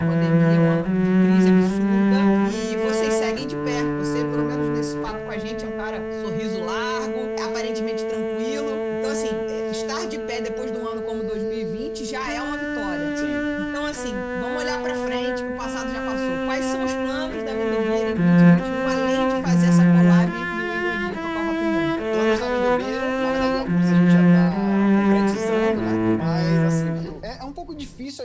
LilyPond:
\new Staff \with { instrumentName = "cello" } { \time 4/4 \tempo 4 = 71 e4 fis4 g4 a4 | d2 a2~ | a1~ | a2~ a8 d'4.~ |
d'8 b2 c'4.~ | c'8 a4 f8 c'4 f4 | f'4 e'4 a8 b8 c'4 | f4 g4 a8 a,8 e4 | }